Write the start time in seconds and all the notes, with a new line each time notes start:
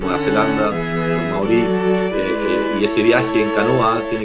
0.00 D3 C#4 A4 F#5
0.69 E3 B3 G#4 E5
1.42 F#3 F#4 A4 D5
2.10 G#3 E4 B4
2.81 A3 A4 C#5